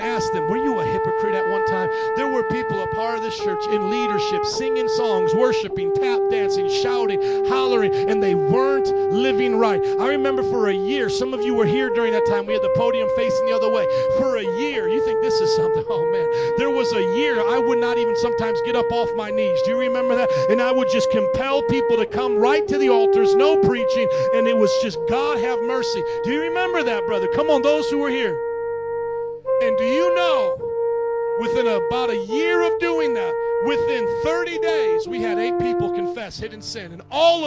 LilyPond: \new Staff \with { instrumentName = "horn" } { \time 4/4 \tempo 4 = 53 a'2. gis'4 | a'4 g'2.~ | g'2 gis'8 ais'8 c''4~ | c''8. ais'16 a'4 ais'2~ |
ais'4 c''2 ais'8 gis'8 | g'4 c''4 ais'2~ | ais'2 c''4 ais'4~ | ais'8 a'8 ais'4. a'8 f'4 | }